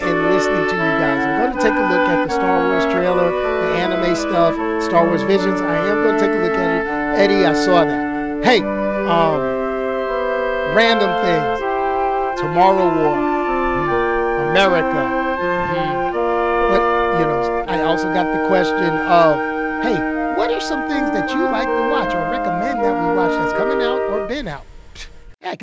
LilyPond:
<<
  \new Staff \with { instrumentName = "flute" } { \time 4/4 \tempo 4 = 79 d''4 e''8 fis''8 g''4 fis''8 e''8 | d''4 e''8 d''8 cis''4 d''4 | e''4 fis''2 d''4~ | d''16 e''2 f''4 g''8.~ |
g''16 a''2 g''4.~ g''16~ | g''16 a''8 g''8 f''2 g''8.~ | g''2~ g''8 f''8 g''4~ | g''4 f''4. dis''4. | }
  \new Staff \with { instrumentName = "oboe" } { \time 4/4 a'2 b'4 cis''4 | b'2 a'2~ | a'2.~ a'16 b'8.~ | b'16 c''2.~ c''8.~ |
c''4~ c''16 d''2 c''8.~ | c''4~ c''16 d''2 ais'8.~ | ais'1 | c''2 ais'2 | }
  \new Staff \with { instrumentName = "clarinet" } { \time 4/4 fis'4 e'4 d'4 cis'4 | fis'4 e'2 d'4~ | d'8 cis'8 d'2~ d'8. g'16~ | g'2~ g'16 a'4 g'8.~ |
g'16 f'2. e'8.~ | e'16 f'2. dis'8.~ | dis'1~ | dis'2 d'4 g'4 | }
  \new Staff \with { instrumentName = "bassoon" } { \time 4/4 d'4 cis'4 b4 ais4 | b8 a8 gis4 a8 g8 fis8 d8 | a4 d2~ d16 g8.~ | g16 c'4 b4 a4 e'8.~ |
e'16 f'8 e'8 d'8 c'8 ais4 c'8.~ | c'16 f4 ais2 dis8.~ | dis2 dis'4. d'8 | c'8 ais8 gis4 ais4 dis4 | }
>>